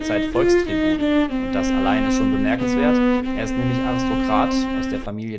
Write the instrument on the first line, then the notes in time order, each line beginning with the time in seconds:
viola
0.00 D#4
0.33 F4
0.66 D#4
0.98 D4
1.29 C4
2.58 B3
3.24 C4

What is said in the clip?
Zeit Volkstribun und das allein ist schon bemerkenswert. Er ist nämlich Aristokrat aus der Familie